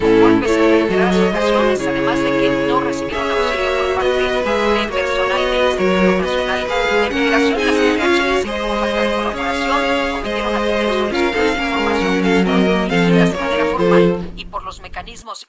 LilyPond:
<<
  \new Staff \with { instrumentName = "violin" } { \time 4/4 \tempo 4 = 135 a'4 cis''4 dis''2 | cis''2. e''4~ | e''4 dis''4 e''4 cis''4 | dis''4 cis''4 dis''4 f''4 |
fis''4 gis''8 fis''8 f''4 dis''4~ | dis''4 f''2 dis''4~ | dis''4 f''2 fis''8 f''8 | dis''4 f''8 dis''8 cis''4 c''4 | }
  \new Staff \with { instrumentName = "violin" } { \time 4/4 e'4 a'4. cis''8 c''4 | gis'2. cis''4~ | cis''4 b'2 cis''4~ | cis''8 b'8 ais'4 b'2 |
ais'4 gis'4 cis''4 c''4~ | c''4 cis''2 c''4~ | c''4 ais'8 a'8 ais'4. a'8 | ais'4 a'4 ais'4 a'4 | }
  \new Staff \with { instrumentName = "viola" } { \time 4/4 cis'4 e'4 fis'8 a'8 gis'8 fis'8 | e'2. gis'4 | fis'2 gis'4 fis'4~ | fis'2. gis'4 |
cis'4 dis'4 f'8 fis'8 gis'4~ | gis'1~ | gis'8 fis'8 f'8 dis'8 cis'2 | c'8 ais8 c'4 cis'8 dis'8 f'4 | }
  \new Staff \with { instrumentName = "cello" } { \time 4/4 a,4 a4 fis4 gis4 | cis2. cis'8 b8 | ais4 b4 gis4 ais4 | b4 fis4 b4 ais8 gis8 |
ais4 c'4 cis'4 gis4~ | gis4 cis'2 gis4~ | gis4 cis'8 c'8 ais8 gis8 fis4~ | fis4 f4 ais4 f4 | }
>>